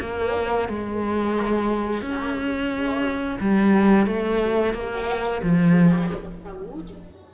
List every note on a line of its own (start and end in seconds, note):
0.00 0.68 A#3
0.68 2.01 G#3
2.01 3.38 C#4
3.40 4.06 G3
4.06 4.73 A3
4.73 5.41 A#3
5.42 6.11 F3